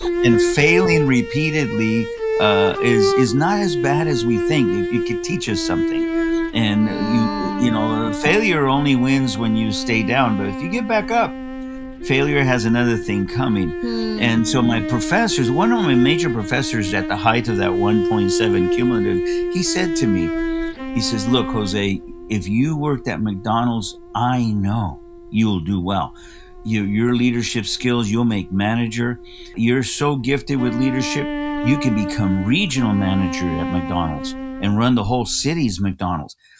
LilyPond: \new Staff \with { instrumentName = "viola" } { \time 4/4 \tempo 4 = 55 f'8 a'8 ais'4 a'8 g'8 f'4~ | f'4 e'4 d'2 | c'2. f'4~ | f'4 dis'4 f'4 dis'4 |
f'2 e'4 c'4 | f'1~ | f'1 | d'2 c'2 | }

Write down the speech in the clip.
and failing repeatedly uh, is is not as bad as we think. It, it could teach us something and mm. you you know failure only wins when you stay down but if you get back up failure has another thing coming. Hmm. And so my professors, one of my major professors at the height of that 1.7 cumulative, he said to me, he says, look, Jose, if you worked at McDonald's, I know you'll do well. Your, your leadership skills, you'll make manager. You're so gifted with leadership, you can become regional manager at McDonald's and run the whole city's McDonald's.